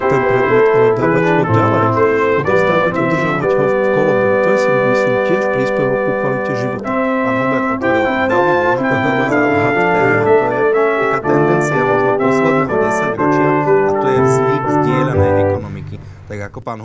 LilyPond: <<
  \new Staff \with { instrumentName = "trumpet" } { \time 4/4 \tempo 4 = 123 c''2 b'4 a'4 | c''4 d''4 e''4 d''4~ | d''1~ | d''2 e''2 |
g''4 a''4 g''4 f''4~ | f''4 e''8 d''8 e''4 d''4~ | d''4 e''4 d''4 c''4 | b'8 a'2~ a'8 g'4 | }
  \new Staff \with { instrumentName = "horn" } { \time 4/4 g'4 a'4 gis'4 e'4~ | e'4 g'2.~ | g'1~ | g'1 |
c''2~ c''8 ais'8 a'4~ | a'2~ a'8 g'8 f'4 | g'2 a'4 fis'4 | g'2 fis'4 d'4 | }
  \new Staff \with { instrumentName = "trombone" } { \time 4/4 e'2~ e'8 d'8 c'4~ | c'4 b4 c'4 b4~ | b1~ | b2 c'2 |
g'8 e'8 f'4 e'2 | d'2 cis'4 a4 | d'4 c'4 a4 d'4~ | d'4 e'4 d'8 c'8 b4 | }
  \new Staff \with { instrumentName = "tuba" } { \time 4/4 c'8 b8 a4 e4 a,4 | a4 g8 f8 e8 f8 g4~ | g1~ | g2 c'2 |
e'8 c'8 f'4 c'4 d'4 | f8 g8 a2 d4 | b4 c'4 fis4 d4 | g4 c4 d4 g,4 | }
>>